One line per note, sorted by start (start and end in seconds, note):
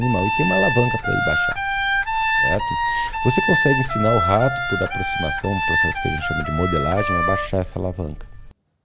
0.00 1.03 A5
1.03 1.55 F5
1.55 2.05 G5
2.05 2.57 A5
2.58 3.10 A#5
3.12 3.88 A5
3.88 4.39 E5
4.39 4.89 F5
4.89 5.41 G5
5.43 5.95 A5
5.95 6.20 G5
6.21 6.43 F5
6.43 6.95 E5
6.96 7.47 D5